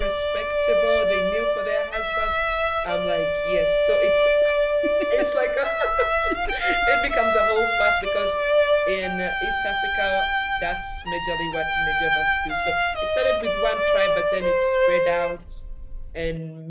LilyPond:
\new Staff \with { instrumentName = "violin" } { \time 4/4 \tempo 4 = 125 d''1 | e''2 d''2~ | d''2.~ d''8. e''16~ | e''4~ e''16 f''16 g''16 f''4 e''4 f''16~ |
f''8. d''2 g''4~ g''16~ | g''2. ais''4 | g''2 f''4 dis''4 | d''2 c''2 | }